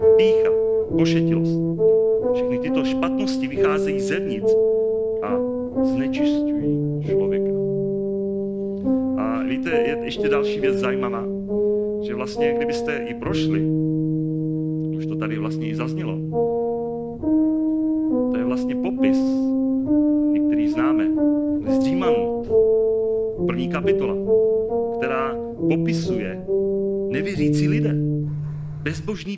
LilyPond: \new Staff \with { instrumentName = "tuba" } { \time 4/4 \tempo 4 = 68 a4 e4 a8 b8 c'4 | g4 a4 b8 c'8 d'8 d8 | g2 c'4 ais8 gis8 | g4 gis4 ais4 dis4~ |
dis2~ dis8 ais4 dis'8~ | dis'8 b4 c'4 d'4 dis'8 | d'8 c'8 ais8 a4 f8 g8 a8 | ais4 e8 fis8 g4 d4 | }